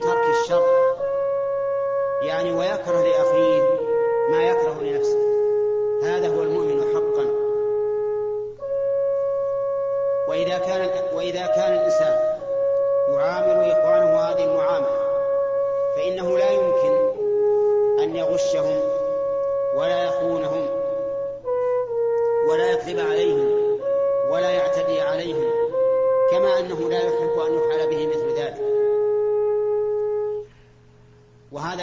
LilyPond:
\new Staff \with { instrumentName = "horn" } { \time 4/4 \tempo 4 = 63 ais'8 c''8 cis''2 c''4 | ais'4 gis'2.~ | gis'4 cis''2. | dis''4 cis''4 dis''4 cis''4~ |
cis''4 c''4 gis'4 cis''4~ | cis''2~ cis''8 b'8 ais'4 | gis'4 cis''4. ais'8 c''4 | ais'2 gis'2 | }